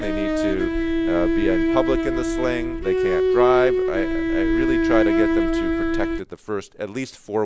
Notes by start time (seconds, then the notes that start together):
0.00 D#4
0.57 E4
2.82 F#4
3.93 E4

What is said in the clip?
They need to uh, be in public in the sling. They can't drive. I, I really try to get them to protect it the first at least four